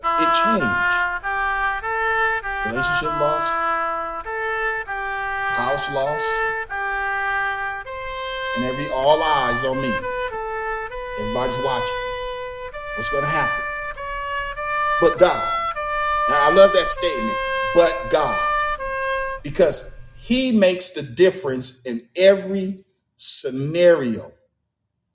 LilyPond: \new Staff \with { instrumentName = "oboe" } { \time 4/4 \tempo 4 = 99 e'4 f'4 g'4 a'4 | g'8 f'8 e'2 a'4 | g'2 a'4 g'4~ | g'4 c''2 d''4 |
c''8 b'8 a'4 b'2~ | b'4 d''2 cis''4 | d''4 e''4 d''2 | c''2 d''4 c''4 | }